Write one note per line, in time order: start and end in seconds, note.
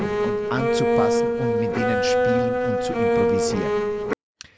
0.00 0.57 G#3
0.57 1.75 A#3
1.76 2.93 B3
2.93 3.52 A#3
3.52 4.11 G#3